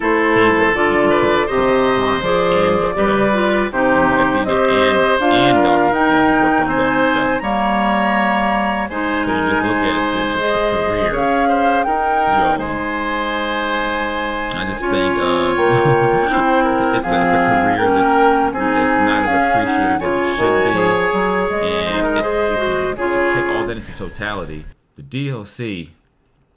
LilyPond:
<<
  \new Staff \with { instrumentName = "flute" } { \time 4/4 \tempo 4 = 81 c''4 d''4 dis''4 d''4~ | d''4 c''4 dis''4 f''4 | g''4 gis''4 ais''2 | gis''2 dis''4 f''4 |
g''4 gis''2.~ | gis''4 g''2 f''4 | g''4 gis''4 f''8 fis''8 gis''4~ | gis''4 dis''2 cis''4 | }
  \new Staff \with { instrumentName = "oboe" } { \time 4/4 a'4. b'8 c''2 | b'4 g'4 c''4. ais'8~ | ais'4 c''4 cis''2 | c''8 ais'8 c''2 cis''8 c''8 |
ais'4 c''2. | cis''2 c''8 ais'8 gis'4 | ais'4 gis'2 cis''4~ | cis''4. c''16 ais'16 c''4 gis'4 | }
  \new Staff \with { instrumentName = "clarinet" } { \time 4/4 e'4 f'4 g'4 gis'4 | g'8 f'8 dis'4 g'4 f'4 | dis'2 ais2 | dis'2 gis'2 |
dis'1 | f'2 e'4 c'4 | cis'4 dis'4 cis'8 dis'8 f'8 fis'8 | gis'4. dis'8 gis'8 fis'8 f'4 | }
  \new Staff \with { instrumentName = "bassoon" } { \time 4/4 a4 d4 c4 f4 | g4 c4 c'4 d'4 | dis'4 c'4 g2 | gis2. cis'4 |
dis'4 gis2. | cis'8 c'8 ais4 c'4 f4 | ais4 c'4 cis'4 cis8 dis8 | f8 fis8 gis2 cis4 | }
>>